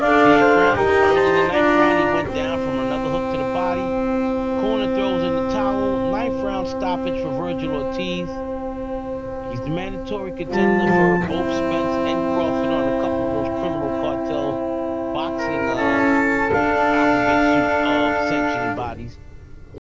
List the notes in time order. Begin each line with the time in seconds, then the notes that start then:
0.00 D4 A4 D5 F5
0.40 C5
0.75 D#4 G4 A#4 G5
1.14 C5 A5
1.50 D4 F4 D5 A#5
2.24 C4 E4 C5 G5
10.47 G3 F4 A5
10.88 F3
11.25 C4 E4 G5
15.37 A#4
15.75 C#4 A4 A5
16.51 D4 F5